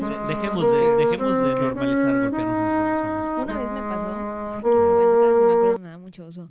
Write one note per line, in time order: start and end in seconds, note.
0.00 0.58 G#3
0.59 1.16 A#3
1.17 1.74 C4
1.74 2.31 C#4
2.31 3.47 D#4
3.48 4.62 G#3
4.62 5.76 A#3